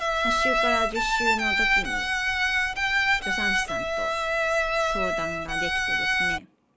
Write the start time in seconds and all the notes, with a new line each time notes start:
0.00 E5
0.94 A5
1.38 G5
1.84 F#5
2.75 G5
3.21 F#5
3.67 E5
5.48 F#5